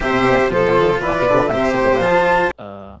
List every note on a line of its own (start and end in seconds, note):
0.00 0.48 C3
0.00 0.49 G4
0.00 0.52 C5
0.00 0.51 E5
0.48 0.99 F3
0.48 1.50 F4
0.48 1.00 A4
0.48 1.02 C5
1.00 1.26 E3
1.00 1.50 B4
1.00 1.47 D5
1.28 1.51 D3
1.47 1.99 C3
1.47 2.01 G4
1.47 1.72 E5
1.53 2.51 C5
1.75 2.00 C5
1.99 2.49 F3
1.99 2.51 F4
1.99 2.51 A5